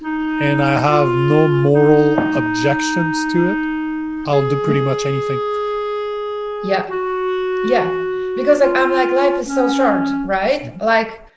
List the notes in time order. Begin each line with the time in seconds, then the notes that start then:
0.00 D#4
0.87 F4
1.71 D#4
4.29 G#4
6.88 F#4
8.60 F4
9.44 C#4